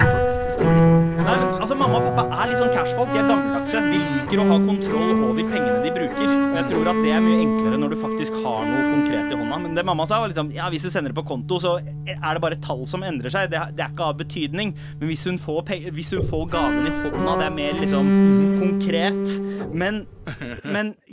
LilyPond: \new Staff \with { instrumentName = "double bass" } { \time 4/4 \tempo 4 = 98 b4 e4 fis4 b,4 | b4 cis'4 d'4 g4 | a4 b4 cis'4 a4~ | a2 d'2 |
d1~ | d1~ | d2. d'4 | fis4 g2. | }